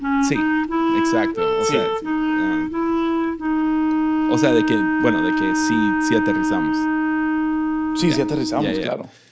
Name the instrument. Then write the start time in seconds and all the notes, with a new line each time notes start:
clarinet
0.00 C#4
0.31 D#4
0.68 E4
1.34 A4
2.01 D#4
2.70 E4
3.37 D#4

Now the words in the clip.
sí, exacto. O Sí, sea, sí. ah, o sea, de que, bueno, de que sí, sí aterrizamos. Sí, sí aterrizamos, claro.